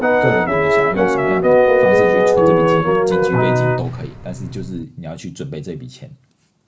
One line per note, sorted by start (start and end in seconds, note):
0.00 0.46 B3
0.00 0.49 D#4
0.00 0.22 B4
0.00 0.46 F#5
0.22 0.46 A4
0.46 0.94 C#4
0.46 0.94 E4
0.46 0.94 G#4
0.46 0.94 E5
0.94 1.42 A#3
0.94 1.41 C#4
0.94 1.89 F#4
0.94 1.17 F#5
1.17 1.41 E5
1.41 2.82 B3
1.41 1.66 B3
1.41 2.36 D#5
1.67 1.90 A#3
1.89 2.12 G#3
1.89 2.84 G#4
2.12 2.36 F#3
2.36 2.85 E3
2.36 3.07 C#5
2.82 3.32 F#3
2.82 3.30 A#3
2.82 3.82 F#4
3.10 3.82 B4
3.32 3.80 B2
3.32 3.83 D#4